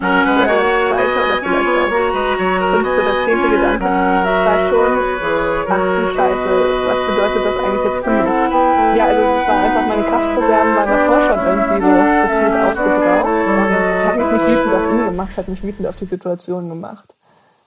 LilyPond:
<<
  \new Staff \with { instrumentName = "flute" } { \time 4/4 \tempo 4 = 127 fis''2 gis''2 | ais''2 gis''2 | fis''4 e''4 dis''8 cis''4.~ | cis''4 dis''2.~ |
dis''4 e''8 fis''8 g''4 fis''4~ | fis''4 e''4 c''4 d''4 | e''4 fis''4 e''4 d''4 | cis''4 dis''4 e''4 cis''4 | }
  \new Staff \with { instrumentName = "oboe" } { \time 4/4 ais'8 b'8 cis''4 dis''4 cis''4~ | cis''8 b'8 cis''8 ais'8 dis''4 cis''8 b'8 | ais'2 b'2 | ais'4 b'2.~ |
b'4 g'8 a'8 b'2~ | b'2 a'4 g'8 fis'8 | e'4 a'4. g'8 fis'8 gis'8 | a'2 b'4. a'8 | }
  \new Staff \with { instrumentName = "clarinet" } { \time 4/4 cis'4 fis'2 f'4 | fis'2. f'4 | cis'4 fis'2 gis'4 | fis'1~ |
fis'4 e'2. | dis'4 e'2 d'4 | a4 d'4 cis'4 d'4 | e'4 fis'4 e'2 | }
  \new Staff \with { instrumentName = "bassoon" } { \time 4/4 fis8 gis8 ais4 b4 cis'8 b8 | ais8 gis8 fis4 b4 cis'4 | fis2 b4 e4 | fis4 b,2. |
b4 c'4 b8 a8 b4 | b,4 gis4 a4 b4 | cis'4 d'4 a4 b4 | a8 g8 fis4 gis8 e8 a4 | }
>>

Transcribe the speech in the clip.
der zweite oder vielleicht auch fünfte oder zehnte Gedanke war schon, ach du Scheiße, was bedeutet das eigentlich jetzt für mich? Ja, also es war einfach, meine Kraftreserven waren davor schon irgendwie so gefühlt aufgebraucht und also es hat mich nicht wütend auf ihn gemacht, es hat mich wütend auf die Situation gemacht.